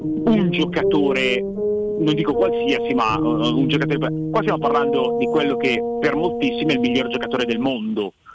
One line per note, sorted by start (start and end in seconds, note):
0.00 0.34 D#3
0.34 0.72 F3
0.79 1.55 G3
1.55 2.31 G#3
2.32 3.09 A#3
3.09 4.60 D#3
4.60 7.68 A#3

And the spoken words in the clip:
un giocatore non dico qualsiasi, ma uh, un giocatore. Qua stiamo parlando di quello che per moltissimi è il miglior giocatore del mondo